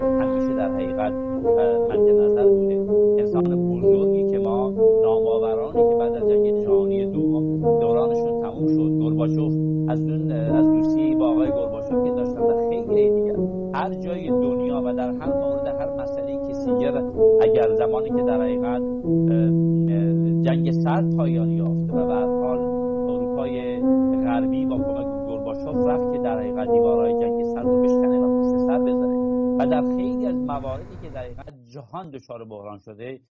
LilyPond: \new Staff \with { instrumentName = "tuba" } { \time 4/4 \tempo 4 = 63 c'4. ais8 gis8 g8 gis8 f8 | g4 a4 ais8 gis8 g8 dis8 | ais4 dis2 dis'4 | cis'8 b8 ais8 gis8 fis4 b4 |
cis'4. b8 a4 b4 | e2. b4~ | b4 c'4 cis'4 b4 | ais4 b2. | }